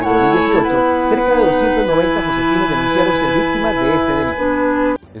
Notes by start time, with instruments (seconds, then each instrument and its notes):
0.00 bassoon A3, clarinet E4, oboe C#5, flute F#5
0.31 flute G#5
0.50 flute A5
0.63 bassoon B3, oboe B4, flute F#5
1.26 clarinet D#4
1.87 bassoon E3, clarinet E4, flute G#5
3.73 bassoon E4
4.37 bassoon B3, clarinet D4